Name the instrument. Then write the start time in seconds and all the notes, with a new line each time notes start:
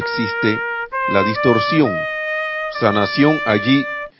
trumpet
0.00 A#4
0.92 C5
1.35 D5
1.83 D#5
2.73 D5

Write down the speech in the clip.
existe la distorsión, sanación allí